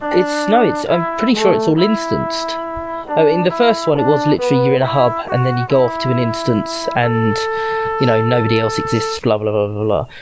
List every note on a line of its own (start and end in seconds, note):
0.01 0.88 D4
0.88 1.32 E4
1.34 1.76 A3
1.76 3.07 E4
3.07 3.49 D4
3.49 3.93 E4
3.96 4.37 D4
4.37 4.81 B3
4.82 5.26 E4
5.27 5.69 F#4
5.69 7.01 E4
7.02 9.19 A4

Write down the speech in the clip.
It's no, it's. I'm pretty sure it's all instanced. Oh, in the first one, it was literally you're in a hub and then you go off to an instance and, you know, nobody else exists. Blah blah blah blah blah.